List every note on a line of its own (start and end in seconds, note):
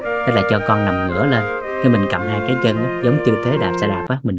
0.00 0.57 A#3
0.00 1.08 A#4
0.00 0.54 D5
0.00 0.58 F5
0.57 1.11 D#4
0.57 1.08 D#5
0.57 1.11 G5
1.08 1.38 G#3
1.08 1.62 G#4
1.08 3.24 C5
1.08 1.61 F5
1.39 1.64 A#3
1.61 2.18 C4
1.61 2.17 G4
1.61 2.15 D#5
2.17 2.73 A3
2.17 4.07 F4
2.17 2.71 F5
2.75 2.99 F3
2.75 3.02 D#5
2.99 3.53 A#3
2.99 3.55 D5
3.27 3.81 A#4
3.54 4.07 F3
3.54 4.07 C5
3.82 4.07 A4